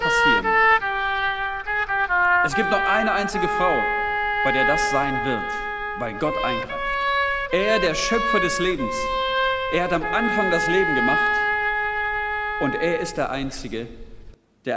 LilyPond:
\new Staff \with { instrumentName = "oboe" } { \time 4/4 \tempo 4 = 144 ais'4 a'4 g'2 | gis'8 g'8 f'4 g'2 | gis'1~ | gis'2. c''4 |
cis''2 c''4 cis''4~ | cis''4 c''2. | gis'1~ | gis'1 | }